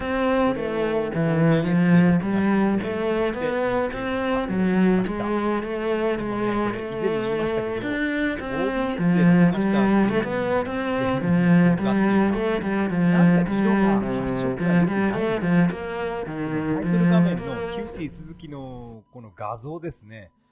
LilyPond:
\new Staff \with { instrumentName = "cello" } { \time 4/4 \tempo 4 = 107 c'4 a4 e4 f4 | g4 a4 b4 c'4 | fis4 gis4 a4 gis4 | a2 d'4 c'4 |
f4 g4 a16 b8. c'4 | f4 g4 a8 g8 f4 | g4 c4 f8 g8 a8 f8 | ais4 dis4 f4 ais4 | }